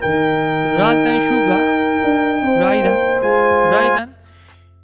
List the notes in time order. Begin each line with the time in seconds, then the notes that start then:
0.00 D#3 D#4 A#4 G5
0.80 D#4
2.03 D4
2.41 C4 C5
2.81 A#3
3.21 G#3 F4 G#5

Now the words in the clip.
Raiden Shuga Raiden Raiden